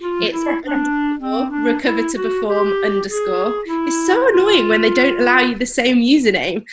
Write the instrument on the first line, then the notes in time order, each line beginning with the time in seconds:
clarinet
0.00 F4
0.30 E4
0.64 D4
1.19 C4
1.49 D4
1.84 E4
2.14 F#4
2.46 G4
3.08 G#4
3.65 E4
4.30 F4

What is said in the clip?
It's underscore recover to perform underscore. It's so annoying when they don't allow you the same username.